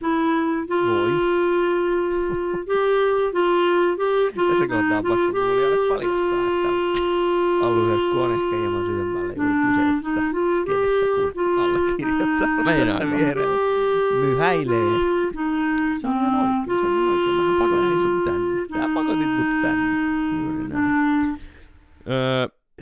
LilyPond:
\new Staff \with { instrumentName = "clarinet" } { \time 4/4 \tempo 4 = 90 e'4 f'2. | g'4 f'4 g'8 f'8 dis'8 f'8 | g'4 f'2.~ | f'2 d'4 dis'8 f'8 |
g'4 f'4 dis'4. d'8 | g'2 f'4 dis'4 | c'4 f'2. | dis'2. d'4 | }